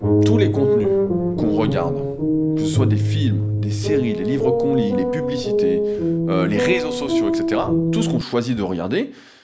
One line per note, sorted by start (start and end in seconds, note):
0.01 0.54 G#2
0.54 0.81 G#3
0.82 1.09 G3
1.09 1.36 F3
1.37 1.64 D#3
1.66 2.18 C#3
2.18 2.73 D#3
2.74 3.83 G#2
3.84 4.38 G#3
4.40 4.90 A#3
4.90 5.43 B3
5.43 5.98 G#3
5.98 6.53 E3
6.55 7.08 B3
7.08 7.62 E4
7.66 8.21 E3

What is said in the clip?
tous les contenus qu'on regarde, que ce soit des films, des séries, les livres qu'on lit, les publicités, euh, les réseaux sociaux, etc., tout ce qu'on choisit de regarder,